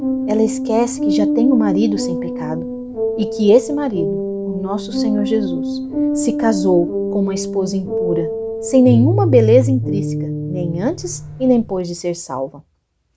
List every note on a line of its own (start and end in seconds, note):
0.00 0.97 C4
0.97 1.95 D4
1.96 2.94 B3
2.94 3.93 A3
3.94 4.92 G3
4.92 5.90 C4
5.92 6.87 D4
6.87 7.85 G3
7.87 8.84 A3
8.84 9.82 A2
9.82 10.81 D3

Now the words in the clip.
ela esquece que já tem um marido sem pecado e que esse marido, o nosso Senhor Jesus, se casou com uma esposa impura, sem nenhuma beleza intrínseca, nem antes e nem depois de ser salva.